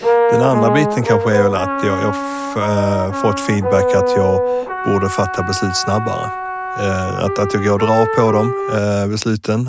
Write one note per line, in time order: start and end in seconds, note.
0.02 0.51 A#3
0.51 1.03 G#3
1.03 1.29 A#3
1.29 1.55 B3
1.56 2.59 C#4
2.59 3.09 D#4
3.09 3.60 C#4
3.62 4.66 B3
4.68 7.25 F#4
7.25 7.76 G4
7.77 8.26 A4
8.26 8.78 G4